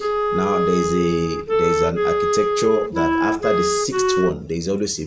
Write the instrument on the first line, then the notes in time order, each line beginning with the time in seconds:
clarinet
0.00 G#4
1.46 A4
1.93 G#4
2.92 E4
3.39 G#4
3.89 F#4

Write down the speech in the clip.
Now there's a there's an architecture that after the sixth one, there is always a